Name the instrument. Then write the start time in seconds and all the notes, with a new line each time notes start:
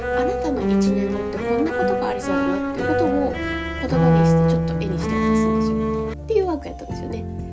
double bass
0.00 B3
0.59 G3
1.10 G#3
1.39 A#3
1.68 B3
2.22 C#4
2.79 B3
3.34 E4
3.90 E3
5.02 A3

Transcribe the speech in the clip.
あなたの1年後ってこんなことがありそうだなっていうことを 言葉にしてちょっと絵にして渡すんですよ。っていうワークやったんですよね。